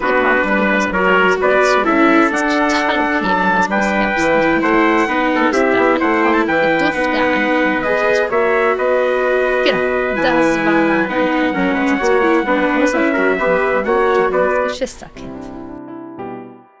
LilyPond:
<<
  \new Staff \with { instrumentName = "trumpet" } { \time 4/4 \tempo 4 = 130 b'2 cis''4 d''4 | e''4 fis''2 a''4 | g''2 fis''2 | e''4 fis''8 g''16 a''16 g''4 fis''4~ |
fis''4 dis''4 e''4 dis''4~ | dis''2 gis''2 | fis''1 | e''2 fis''4 d''4 | }
  \new Staff \with { instrumentName = "trumpet" } { \time 4/4 fis'4 b'4 ais'4 b'4 | a'1 | b'2 c''4 b'8 a'8 | g'4 c''4 b'2~ |
b'2 cis''4 b'4~ | b'1~ | b'4 ais'8 b'8 cis''4 b'4~ | b'8 ais'8 b'4 cis''4 b'4 | }
  \new Staff \with { instrumentName = "viola" } { \time 4/4 d'2 fis'2 | e'4 d'2.~ | d'4 e'2 dis'4 | e'2. dis'4~ |
dis'4 gis'4 fis'2~ | fis'2 e'2 | dis'4 cis'4 fis'8 e'8 d'4 | e'8 fis'8 g'4 fis'2 | }
  \new Staff \with { instrumentName = "bassoon" } { \time 4/4 b4 g4 fis4 b4 | cis'4 d'2 fis4 | g4 e4 a4 b4 | c'8 b8 a4 e4 b4~ |
b2 ais4 b4~ | b4 b,4 e2 | b4 fis8 gis8 ais4 b4 | cis'4 b4 ais4 b4 | }
>>